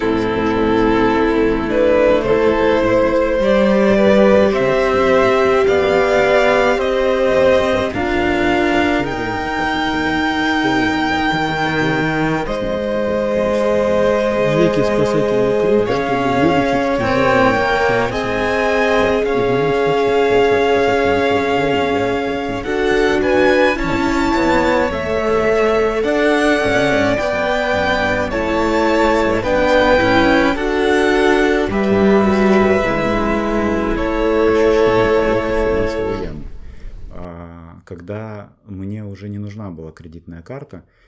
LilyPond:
<<
  \new Staff \with { instrumentName = "violin" } { \time 4/4 \tempo 4 = 53 a'4. b'8 c''4 d''4 | e''4 f''4 dis''4 f''4 | g''2. dis''4~ | dis''2 f''4 g''4 |
gis''4 f''2. | fis''8 gis''8 a''4 e''4 fis''4 | g''4 a''4 g''4 fis''4 | e''2 cis''2 | }
  \new Staff \with { instrumentName = "violin" } { \time 4/4 e'2 a'8 c''4 b'8 | c''4 d''4 c''4 ais'4~ | ais'2. c''4~ | c''2 cis''2 |
dis''4 cis''2. | a'8 b'8 cis''2 d''4~ | d''4 cis''4 b'4 a'4 | b'2 a'2 | }
  \new Staff \with { instrumentName = "viola" } { \time 4/4 c'4. d'8 e'4 g'4~ | g'2. f'4 | dis'1 | gis'2. ais'4 |
gis'1 | fis'4 e'4 a'2 | b'4 e'4 d'8 e'8 fis'4 | g'8 fis'8 e'2. | }
  \new Staff \with { instrumentName = "cello" } { \time 4/4 a,4 a2 g4 | c'4 b4 c'4 d'4 | dis'2 dis4 gis4~ | gis2 cis'4 c'8 ais8 |
c'4 cis'2. | d'4 cis'8 b8 a4 d'8 cis'8 | b4 a4 b8 cis'8 d'4 | g4 gis4 a2 | }
>>